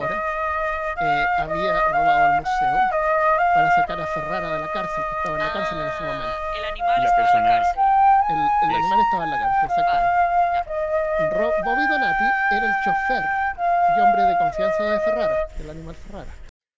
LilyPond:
\new Staff \with { instrumentName = "flute" } { \time 4/4 \tempo 4 = 124 dis''2 f''4 dis''4 | f''4 fis''4 dis''4 f''4 | dis''1~ | dis''2 f''2 |
g''4 gis''4 ais''4 gis''8 g''8 | f''2 dis''2 | g''1 | f''2 dis''2 | }